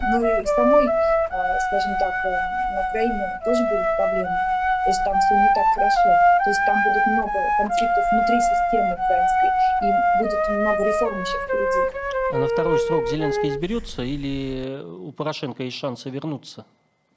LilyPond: \new Staff \with { instrumentName = "flute" } { \time 4/4 \tempo 4 = 141 fis''8 e''8 d''4 e''4 fis''4~ | fis''1 | e''2 fis''2 | g''4 a''8 g''8 f''4 g''4~ |
g''4 gis''4 f''2~ | f''4 fis''2 f''4 | dis''2 cis''4 c''4 | cis''8 c''8 ais'2 gis'4 | }